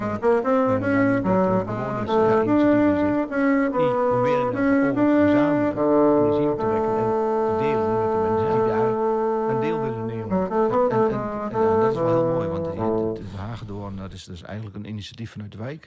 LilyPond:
\new Staff \with { instrumentName = "bassoon" } { \time 4/4 \tempo 4 = 146 gis8 ais8 c'4 cis'4 fis4 | gis4 a4 d'2 | cis'4 b2 cis'4 | d'2 d2 |
a1~ | a1~ | a4 fis8 a8 b8 a8 gis4 | a4 e2 a,4 | }